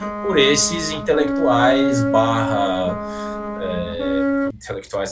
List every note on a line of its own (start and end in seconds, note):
0.00 1.08 G#3
1.11 2.85 C#4
2.85 3.94 G#3
3.98 4.50 C#4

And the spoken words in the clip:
por esses intelectuais barra é, intelectuais,